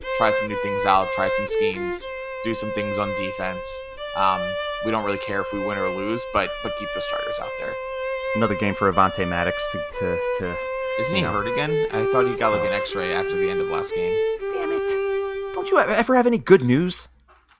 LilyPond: \new Staff \with { instrumentName = "violin" } { \time 4/4 \tempo 4 = 121 c''4 b'4 c''4 a'8 f'8 | c''1 | d''2 c''2~ | c''4 d''2 c''4~ |
c''2 d''2 | b'4 c''2 b'8 a'8 | g'4 c''4 g'2 | a'4 g'2. | }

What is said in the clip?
Try some new things out, try some schemes, do some things on defense. Um, we don't really care if we win or lose, but but keep the starters out there. Another game for Avonte Maddox to to, to Isn't he know. hurt again? I thought he got like an Oh. X-ray after the end of last game. Damn it! Don't you ever have any good news?